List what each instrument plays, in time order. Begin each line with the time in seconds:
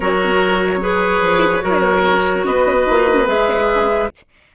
0.00 bassoon F#3, clarinet F#4, oboe A#4, flute C#5
0.80 clarinet G#4, oboe B4
1.21 bassoon F3
1.61 bassoon F#3, clarinet F#4, oboe A#4
2.45 bassoon B3, oboe B4, flute D#5
2.89 bassoon A#3
3.26 bassoon G#3, clarinet G#4, flute E5